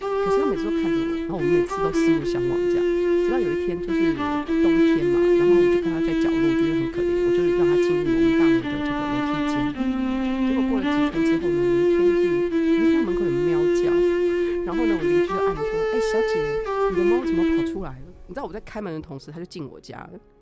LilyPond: \new Staff \with { instrumentName = "viola" } { \time 4/4 \tempo 4 = 108 g'4 e'4. f'8 g'8 e'8 | f'2. e'8 d'8 | e'4 f'4. e'4.~ | e'8 f'2 e'4 d'8~ |
d'4. c'2 d'8 | e'8 f'2 e'4 f'8~ | f'2~ f'8 e'8 f'8 g'8 | a'2 g'8 f'8 e'4 | }